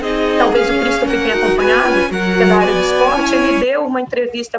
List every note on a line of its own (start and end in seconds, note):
0.00 0.52 C4
0.00 0.52 D#4
0.00 1.05 G#4
0.00 0.53 D#5
0.52 1.04 C#4
0.52 1.30 C#4
0.52 1.07 F5
1.07 1.32 A#3
1.07 1.58 A#4
1.07 1.58 F#5
1.30 1.57 D#4
1.30 1.82 F#4
1.58 1.85 B3
1.58 2.09 B4
1.58 2.11 G#5
1.83 2.11 C#4
1.83 2.08 F4
2.08 2.62 F#3
2.08 3.11 F#4
2.08 2.61 A#4
2.08 2.59 F#5
2.59 3.12 B3
2.59 3.12 D5
2.59 3.63 G#5
3.12 3.64 C#4
3.12 3.64 E4
3.12 3.64 C#5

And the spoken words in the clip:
talvez o Christopher tenha acompanhado, que é da área do esporte, ele deu uma entrevista